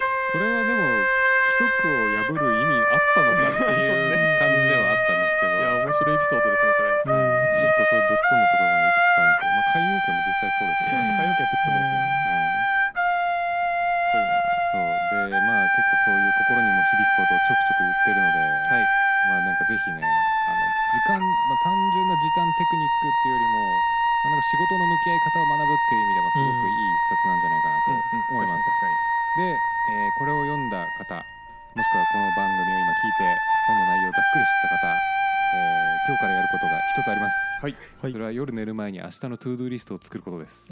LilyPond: \new Staff \with { instrumentName = "trumpet" } { \time 4/4 \tempo 4 = 51 c''2 d''4 dis''4~ | dis''4 d''4 dis''4 f''4 | g''2. f''4~ | f''4 g''2.~ |
g''4 a''4 ais''2~ | ais''1~ | ais''2. a''4~ | a''4 g''2. | }